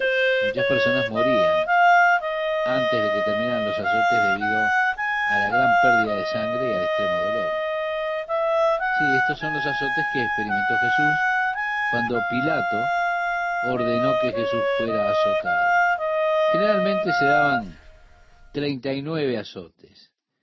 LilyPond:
\new Staff \with { instrumentName = "clarinet" } { \time 4/4 \tempo 4 = 109 c''4 cis''4 dis''4 f''4 | dis''2. f''4 | fis''4 gis''4 f''4 dis''4~ | dis''2. e''4 |
fis''4 gis''2 fis''4~ | fis''4 gis''4 f''2~ | f''4 dis''4 cis''4 dis''4 | f''4 dis''2 f''4 | }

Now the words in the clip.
Muchas personas morían antes de que terminaran los azotes debido a la gran pérdida de sangre y al extremo dolor. Sí, estos son los azotes que experimentó Jesús cuando Pilato ordenó que Jesús fuera azotado. Generalmente se daban 39 azotes.